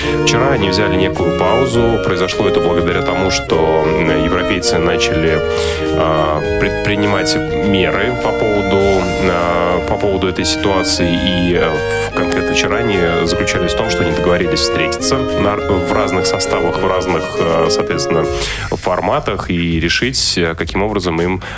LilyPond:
<<
  \new Staff \with { instrumentName = "violin" } { \time 4/4 \tempo 4 = 104 ais'2 cis''4 dis''4~ | dis''4 f''4 ais'4 dis''4 | d''2 dis''4 gis''4 | fis''4 f''2.~ |
f''2 g''4 gis''4 | g''4 gis''4 f''4 dis''4 | f''8 dis''8 cis''4 dis''4 f''4~ | f''4 dis''2 cis''4 | }
  \new Staff \with { instrumentName = "clarinet" } { \time 4/4 f'4 fis'4 gis'4 ais'4 | gis'2 g'4 a'4 | ais'2. b'4 | ais'1~ |
ais'2. c''4 | cis''4 dis''4 cis''4 c''4~ | c''4 ais'4 gis'2 | ais'2 gis'2 | }
  \new Staff \with { instrumentName = "horn" } { \time 4/4 ais4 dis'4 cis'2 | c'4 cis'4 dis'2 | f'4 gis'4 g'8 f'8 dis'4~ | dis'4 d'2.~ |
d'2 dis'2 | ais'4 gis'2. | a'4 f'4 dis'4 cis'4~ | cis'2 c'4 f'4 | }
  \new Staff \with { instrumentName = "tuba" } { \time 4/4 d4 dis4 f4 fis4 | gis4 cis4 cis'4 c'4 | ais2 dis4 gis4 | dis4 ais2.~ |
ais2 dis'8 d'8 c'4 | ais4 c'4 cis'4 gis8 fis8 | f4 ais4 c'4 cis'8 c'8 | ais8 gis8 fis4 gis4 cis4 | }
>>